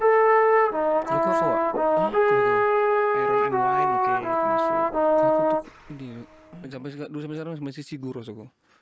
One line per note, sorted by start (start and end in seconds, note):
0.00 0.71 A4
0.71 1.04 D#4
1.04 1.74 E4
1.76 2.11 D#4
2.12 3.51 G#4
3.51 4.22 F#4
4.23 4.93 E4
4.93 5.63 D#4